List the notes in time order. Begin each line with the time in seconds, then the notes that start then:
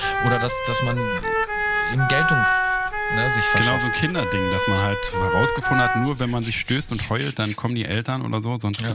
0.00 G4
0.47 C5
0.95 B4
1.22 A4
1.47 G#4
1.97 F#4
2.91 G#4
4.14 B4
5.12 A#4
5.61 F#4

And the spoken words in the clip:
Oder dass, dass man eben Geltung ne. Genau, so ein Kinderding, dass man halt herausgefunden hat, nur wenn man sich stößt und heult, dann kommen die Eltern oder so, sonst ja.